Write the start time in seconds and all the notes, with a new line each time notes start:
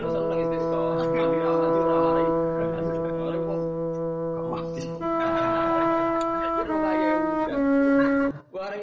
0.00 E3
4.99 E4
6.66 D#4
7.50 C#4